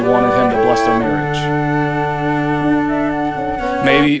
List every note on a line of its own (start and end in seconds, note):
0.00 0.51 G3
0.00 0.49 B3
0.00 0.52 D5
0.00 0.52 F#5
0.52 1.03 A3
0.52 1.01 E4
0.52 1.02 C#5
0.52 0.98 G5
0.98 2.61 D3
0.98 3.59 D4
0.98 3.60 A4
0.98 2.83 F#5
2.61 3.34 D4
2.88 3.10 E5
3.10 4.07 F#5
3.36 3.59 C#4
3.59 3.83 B3
3.59 4.07 C#4
3.59 4.07 C#5
3.85 4.07 A#3